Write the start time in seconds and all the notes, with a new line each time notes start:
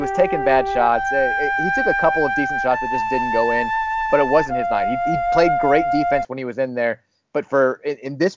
0.00 G4
0.91 G5
2.69 A5
4.48 F5